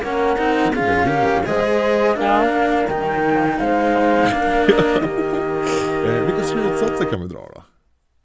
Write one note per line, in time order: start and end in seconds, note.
0.00 0.36 A#3
0.00 0.37 C#4
0.00 0.73 A#4
0.00 0.74 F#5
0.37 0.73 C4
0.37 0.72 D#4
0.73 1.44 C#4
0.73 1.06 F4
0.73 1.06 G#4
0.73 1.46 F5
1.06 1.42 G4
1.06 1.42 A#4
1.45 2.16 G#3
1.45 2.14 G#4
1.45 2.16 C5
1.45 2.16 D#5
2.14 2.87 A#3
2.14 2.85 D4
2.14 3.59 A#4
2.14 2.87 F5
2.87 3.59 D#3
2.87 4.31 D#4
2.87 3.58 G5
3.58 4.31 G#3
3.58 4.31 C5
3.58 4.64 F5
4.31 5.00 A#3
4.31 5.02 D4
4.31 5.00 A#4
4.64 7.14 D#5
5.00 7.14 D#3
5.00 7.15 A#3
5.00 7.14 G4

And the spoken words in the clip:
Tiden rinner iväg. ja. Nu har vi pratat i 40 minuter. Eh, vilka slutsatser kan vi dra då?